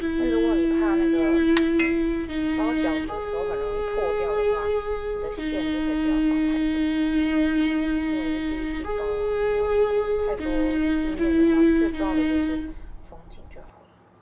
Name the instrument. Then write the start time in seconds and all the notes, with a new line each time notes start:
viola
0.00 E4
2.28 D#4
3.08 G#4
5.37 D#4
8.84 G#4
10.38 D#4
11.18 E4
11.93 D#4